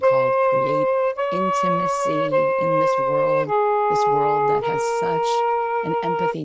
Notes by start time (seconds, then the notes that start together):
0.01 C5
1.15 C#5
2.30 C5
3.45 G#4
4.60 A#4